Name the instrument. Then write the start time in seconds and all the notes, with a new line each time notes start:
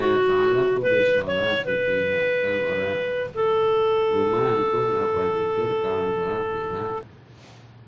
clarinet
0.00 F#4
0.81 B4
1.26 C#5
1.65 B4
3.34 A4